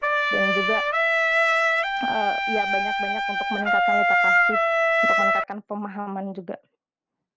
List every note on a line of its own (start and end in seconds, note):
0.02 0.92 D5
0.92 1.83 E5
1.83 3.64 G5
3.65 4.52 F5
4.52 5.43 E5